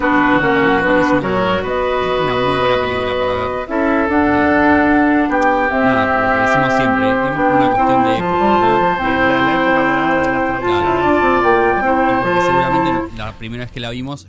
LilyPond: <<
  \new Staff \with { instrumentName = "flute" } { \time 4/4 \tempo 4 = 147 b'4 fis''4 b'4 cis''4 | dis''1~ | dis''4 e''4 fis''2~ | fis''4 g''4 e''2~ |
e''4 c''4 g''2 | a''2 g''2~ | g''2 a''2 | g''2 a''2 | }
  \new Staff \with { instrumentName = "oboe" } { \time 4/4 fis'2. ais'4 | b'1~ | b'4 a'2.~ | a'4 g'2.~ |
g'2. c''4~ | c''1~ | c''2. d''4~ | d''4 c''2. | }
  \new Staff \with { instrumentName = "clarinet" } { \time 4/4 d'4 cis'4 d'4 fis'4~ | fis'1~ | fis'4 e'4 d'2~ | d'2 c'2~ |
c'2 d'4 e'4 | f'2 e'2~ | e'2 f'2~ | f'4 e'4 f'4 e'4 | }
  \new Staff \with { instrumentName = "bassoon" } { \time 4/4 b4 ais4 b4 fis4 | b1~ | b4 cis'4 d'2~ | d'4 b4 c'2~ |
c'2 b4 c'4 | f8 g8 a8 f8 c'2~ | c'2 f'8 e'8 d'8 c'8 | ais8. g16 c'4 f2 | }
>>